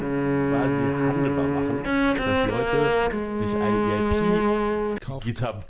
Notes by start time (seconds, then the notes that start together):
0.00 C#3
1.85 C#4
2.18 C4
2.49 A#3
3.11 G#3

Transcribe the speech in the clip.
quasi handelbar machen, dass Leute sich eine EIP kaufen GitHub können.